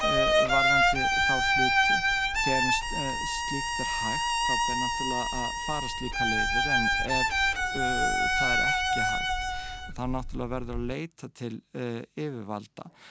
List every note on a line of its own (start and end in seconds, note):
0.00 0.47 D#5
0.48 0.94 F5
0.94 2.34 G5
2.34 2.81 A5
2.81 6.12 A#5
6.12 7.07 G5
7.08 7.30 A5
7.30 7.54 G5
7.55 9.91 F#5